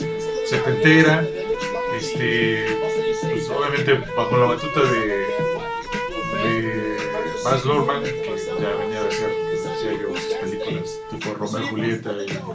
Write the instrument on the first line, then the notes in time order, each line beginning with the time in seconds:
violin
0.00 A4
1.53 B4
2.01 A4
4.07 B4
4.57 C#5
5.09 B4
5.58 A#4
5.85 B4
6.10 C#5
6.61 B4
7.65 A4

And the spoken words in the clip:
setentera, este, pues obviamente bajo la batuta de, de Baz Luhrmann, que ya venía de hacer, decía yo, películas tipo Romeo y Julieta y